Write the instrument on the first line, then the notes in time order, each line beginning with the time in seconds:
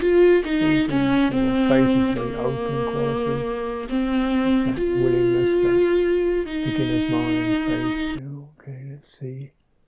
viola
0.00 F4
0.44 D#4
0.90 C#4
1.31 C4
2.16 A#3
3.89 C4
4.77 F4
6.45 D#4